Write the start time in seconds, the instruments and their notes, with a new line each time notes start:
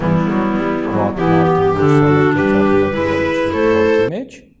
0.00 double bass E3, clarinet G3 E4, viola B3
0.30 double bass F#3
0.56 double bass G3
0.91 double bass F#3
1.15 double bass E3, clarinet B3 G4, viola E4
1.45 viola G4
1.74 double bass D3, clarinet D4 A4
2.05 viola F#4
2.34 double bass G3, viola G4, clarinet B4
2.91 double bass G#3, clarinet E4, viola B4
3.52 double bass A3, viola A4, clarinet C5